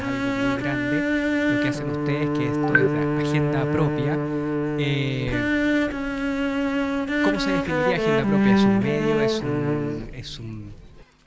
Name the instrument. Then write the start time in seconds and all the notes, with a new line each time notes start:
cello
0.00 C#4
0.59 D4
1.74 D3
5.31 D4
5.91 C#4
7.08 D4
7.34 C#4
7.67 B3
7.96 A3
8.22 G3
8.82 A3
9.40 D3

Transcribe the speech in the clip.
algo muy grande, lo que hacen ustedes, que esto es de agenda propia. Eh, ¿Cómo se definiría agenda propia? ¿Es un medio? ¿Es un, es un,